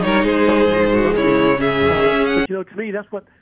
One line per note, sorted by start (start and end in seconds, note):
0.00 0.23 G3
0.00 0.67 D#4
0.00 0.24 A#4
0.00 0.24 C#5
0.23 0.66 G#3
0.23 0.90 G#4
0.23 1.13 C5
0.66 1.11 G#2
0.66 1.55 G#3
0.93 1.15 F#4
1.15 2.04 C#3
1.15 1.59 E4
1.15 1.60 C#5
1.56 2.45 C#4
1.56 2.46 G#4
1.56 2.26 E5
2.04 2.46 C#4
2.26 2.46 F#5